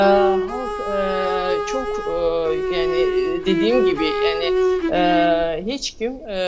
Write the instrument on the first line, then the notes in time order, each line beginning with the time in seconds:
viola
0.00 F#4
0.48 G#4
2.44 F#4
3.46 E4
3.69 F#4
3.96 G#4
4.42 F#4
4.81 E4
4.92 D#4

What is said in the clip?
halk e, çok e, yani dediğim gibi yani heç kim